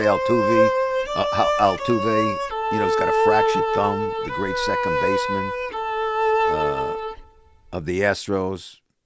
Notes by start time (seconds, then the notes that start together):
0.00 C5
1.06 D5
1.78 C#5
2.50 A4
4.28 B4
5.72 A4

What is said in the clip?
Altuve, uh, Altuve, you know, he's got a fractured thumb. The great second baseman uh, of the Astros,